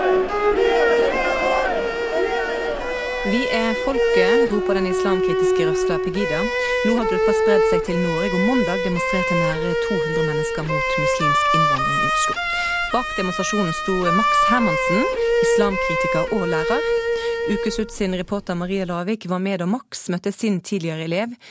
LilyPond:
\new Staff \with { instrumentName = "viola" } { \time 4/4 \tempo 4 = 107 fis'8 gis'8 ais'4 c''4 ais'4~ | ais'4 b'2 ais'4 | fis'2. b'4~ | b'8 a'4. b'2 |
c''4 ais'2 c''4 | d''4 dis''4 f''4 dis''4~ | dis''4 d''4 c''4 ais'4 | c''4 ais'2. | }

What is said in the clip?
Vi er folket, roper den islamkritiske røsla Pegida. Nå har gruppa spredd seg til Norge, og mandag demonstrerte nære 200 mennesker mot muslimsk innvandring i Oslo. Bak demonstrasjonen sto Max Hermansen, islamkritiker og lærer. Ukeslutt sin reporter Marie Lavik var med da Max møtte sin tidligere elev,